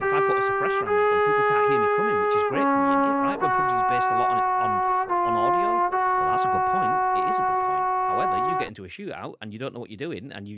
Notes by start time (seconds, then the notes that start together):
0.00 G4
0.86 G#4
2.53 C#4
3.40 F#4
5.08 F4
5.92 F#4